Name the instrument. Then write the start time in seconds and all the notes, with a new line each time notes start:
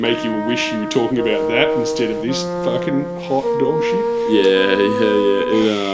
bassoon
0.01 D#4
1.15 D#3
2.25 F3
3.41 A#3
4.52 B3